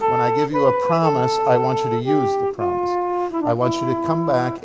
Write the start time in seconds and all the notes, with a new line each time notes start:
0.00 A4
0.52 B4
1.01 A4
2.02 G4
2.55 F4
3.30 E4
3.41 D4
3.57 E4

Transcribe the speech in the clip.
When I give you a promise, I want you to use the promise. I want you to come back